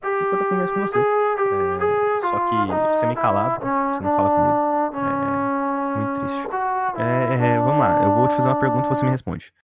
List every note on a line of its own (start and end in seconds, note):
0.03 0.92 G4
0.92 1.37 G#4
1.37 1.79 G4
1.79 2.22 G#4
2.22 2.67 F4
2.71 3.15 D#4
3.15 3.60 E4
3.60 4.02 C#4
4.02 4.91 D4
4.92 6.48 C#4
6.51 6.94 F#4
6.94 7.38 E4
7.38 9.16 D4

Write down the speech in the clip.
enquanto eu converso com você. É, só que você é meio calado, né? Você não fala comigo. É muito triste. É, é, vamos lá, eu vou te fazer uma pergunta e você me responde.